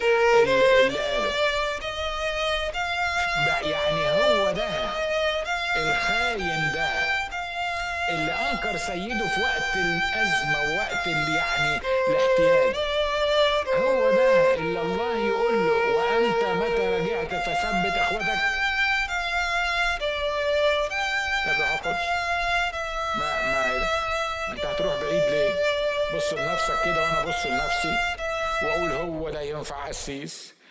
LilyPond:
\new Staff \with { instrumentName = "violin" } { \time 4/4 \tempo 4 = 66 ais'8 c''8 d''4 dis''4 f''4 | d''4 dis''4 f''4 g''4 | f''2 g''2 | f''4 c''4 d''4 c''4 |
ais'2. f''4 | g''4 f''4 d''4 g''4 | f''4 e''2 d''4~ | d''4 e''4 f''4 e''4 | }